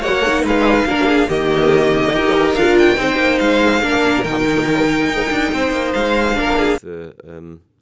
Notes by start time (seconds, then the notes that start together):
0.00 A#3 F#4 C#5 F#5
0.25 D#4
0.43 G#3 B4 F5
0.85 A#3 D4 A#4
1.08 G#4
1.28 D#3 A#3 G4 D#5
2.11 D#4 G4 A#4
2.54 D4 F4 F5
2.78 G5
2.96 C4 D#4 C5
3.16 A#3
3.38 G#3 F5
3.82 A#3 D4 A#4
4.23 D#3 D#4 G5
5.08 D#4
5.30 D4
5.52 C4 C5
5.71 A#3
5.93 G#3 F5
6.34 A#3 D4 A#4
6.58 G#4